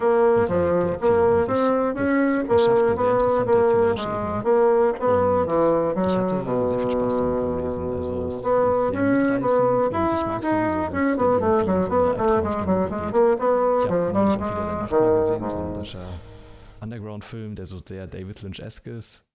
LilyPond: \new Staff \with { instrumentName = "bassoon" } { \time 4/4 \tempo 4 = 121 ais4 f4 ais4 c'4 | cis'4 ais4 b4 ais4 | gis4 ais4 b4 e4 | fis4 b,2.~ |
b,4 b4 cis'4 b4 | e'4 dis'4 cis'8 b8 a8 fis8 | b8 a8 gis8 fis8 gis8 ais8 b4 | f8 g8 gis4 dis4 gis,4 | }